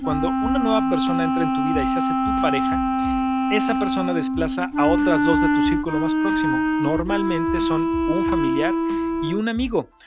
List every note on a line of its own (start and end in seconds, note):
0.00 4.71 C4
4.72 5.84 D4
5.84 7.02 D#4
7.05 9.40 E4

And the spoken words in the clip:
Cuando una nueva persona entra en tu vida y se hace tu pareja, esa persona desplaza a otras dos de tu círculo más próximo. Normalmente son un familiar y un amigo.